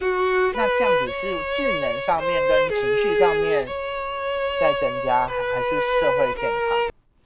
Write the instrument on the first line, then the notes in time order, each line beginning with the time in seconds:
violin
0.00 F#4
0.53 B4
1.07 C#5
2.19 C5
2.69 G#4
3.66 C#5
5.27 B4
6.36 A#4